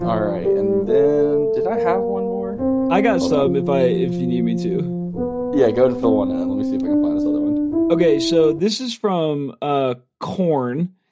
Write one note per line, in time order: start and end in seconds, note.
0.00 0.41 F3
0.43 0.86 G3
0.86 1.72 A3
1.72 2.58 A#3
2.58 3.42 C4
3.42 5.14 F3
5.16 6.01 B3
6.01 6.85 C4
6.85 7.71 D4
7.71 8.57 E4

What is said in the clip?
All right, and then did I have one more? I got Hold some if I if you need me to. Yeah, go ahead and fill one in. Let me see if I can find this other one. Okay, so this is from uh Corn.